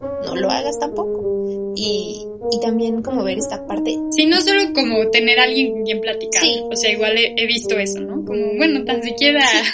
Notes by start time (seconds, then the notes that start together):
0.01 C#4
0.29 C4
0.60 A#3
0.90 G#3
1.21 G3
1.82 G#3
2.41 A#3
3.06 C4
3.38 C#4
3.67 D#4
4.91 A3
6.43 A#3
7.63 G3
8.26 G#3
8.86 A#3